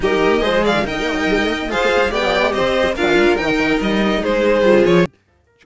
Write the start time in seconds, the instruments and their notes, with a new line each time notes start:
0.00 cello D#4, viola G4, violin A#4 D#5
0.39 cello G#3, viola G#4, violin C5
0.63 violin D5 F5
0.82 cello D#4, viola A#4, violin D#5 G5
1.68 cello F4, viola G#4, violin C5 F5
2.10 cello B3, viola G4, violin D5 G5
2.52 cello C4, violin C5 D#5
2.95 cello D4, viola F4, violin A#4 F5
3.37 cello D#4, viola D#4, violin G5
3.80 cello G3, violin D#5
4.22 cello G#3, violin G#4 C5
4.61 cello G3, viola F4
4.85 cello F3, violin C#5